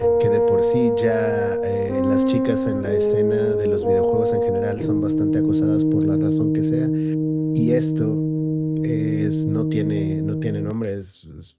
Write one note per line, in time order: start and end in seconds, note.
0.00 1.88 A#3
1.88 2.84 C4
2.85 3.80 G#3
3.82 4.77 A#3
4.79 10.71 D#3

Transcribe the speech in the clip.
que de por sí ya eh, las chicas en la escena de los videojuegos en general son bastante acosadas por la razón que sea. Y esto es, no, tiene, no tiene nombre, es,